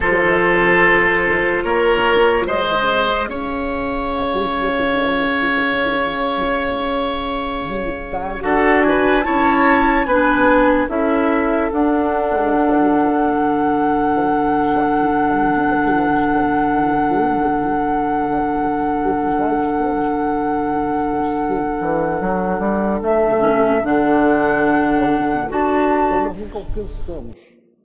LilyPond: <<
  \new Staff \with { instrumentName = "flute" } { \time 4/4 \tempo 4 = 73 c''2 cis''4 dis''4 | f''1~ | f''2~ f''16 fis''8 gis''8 a''8.~ | a''16 gis''4 e''4 fis''4.~ fis''16~ |
fis''1~ | fis''1~ | fis''1 | e''4 fis''2 a''4 | }
  \new Staff \with { instrumentName = "oboe" } { \time 4/4 a'2 ais'4 c''4 | cis''1~ | cis''2~ cis''16 a'8 b'8 cis''8.~ | cis''16 b'4 a'2~ a'8.~ |
a'1~ | a'1~ | a'1~ | a'1 | }
  \new Staff \with { instrumentName = "clarinet" } { \time 4/4 f'2. gis'4~ | gis'1~ | gis'2~ gis'16 fis'4 e'8.~ | e'16 d'4 e'4 d'4.~ d'16~ |
d'1~ | d'1~ | d'1~ | d'8 cis'8 d'2 fis'4 | }
  \new Staff \with { instrumentName = "bassoon" } { \time 4/4 f2 ais4 gis4 | cis'1~ | cis'2~ cis'16 d'4 cis'8.~ | cis'16 b4 cis'4 d'4.~ d'16~ |
d'16 d2.~ d8.~ | d1~ | d2~ d8 e8 fis8 g8 | a4 d2 d'4 | }
>>